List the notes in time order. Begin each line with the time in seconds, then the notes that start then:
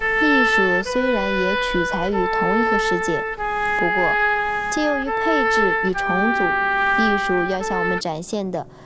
0.00 A4
0.85 B4
2.12 A4
3.37 G#4
5.06 A4
5.93 G4
7.59 A4